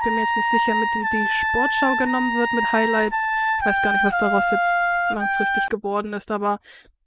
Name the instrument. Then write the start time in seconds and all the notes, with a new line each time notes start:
clarinet
0.00 A#5
1.03 A5
2.05 A#5
3.10 A5
3.61 G5
4.11 F5
5.18 G5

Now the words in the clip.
bin mir jetzt nicht sicher, mit in die Sportschau genommen wird mit Highlights. Ich weiß gar nicht, was daraus jetzt langfristig geworden ist, aber